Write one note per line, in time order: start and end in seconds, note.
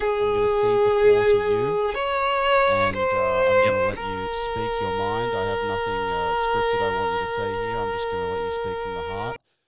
0.00 1.94 G#4
1.94 2.92 C#5
2.94 3.92 C5
3.96 9.36 A#4